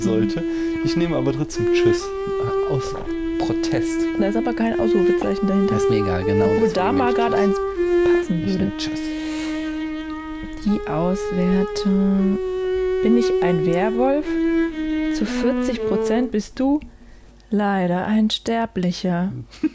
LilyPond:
\new Staff \with { instrumentName = "viola" } { \time 4/4 \tempo 4 = 118 e'2. f'4 | g'2 e'2~ | e'4~ e'16 f'4 g'4.~ g'16~ | g'16 a'4 g'2 f'8.~ |
f'16 dis'2.~ dis'8.~ | dis'4 gis'2. | fis'1 | e'4 dis'4 b4 a4 | }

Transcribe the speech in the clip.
sollte. Ich nehme aber trotzdem Tschüss. Aus Protest. Da ist aber kein Ausrufezeichen dahinter. Das ist mir egal, genau. Obwohl da mal gerade eins passen würde. Tschüss. Die Auswertung. bin ich ein Werwolf? Zu 40 Prozent bist du leider ein Sterblicher.